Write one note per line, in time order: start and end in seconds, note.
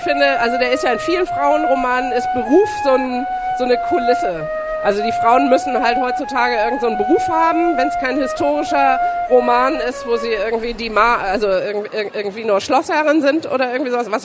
0.00 0.62 F5
0.62 1.23 D#5
1.25 1.86 F5
1.88 2.44 F#5
2.44 3.06 G#5
3.07 3.69 F#5
3.70 4.32 F5
4.32 4.94 D#5
4.97 5.58 F5
5.58 6.20 F#5
6.22 6.82 G#5
6.82 7.43 F#5
7.43 8.05 F5
8.05 8.36 D#5
8.36 8.51 F5
8.52 8.67 F#5
8.67 9.27 F5
9.27 9.89 D#5
9.90 10.52 C#5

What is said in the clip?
finde, also der ist ja in vielen Frauenromanen, ist Beruf so, ein, so eine Kulisse. Also die Frauen müssen halt heutzutage irgendeinen so Beruf haben, wenn es kein historischer Roman ist, wo sie irgendwie die Ma also irgendwie nur Schlossherrin sind oder irgendwie sowas, was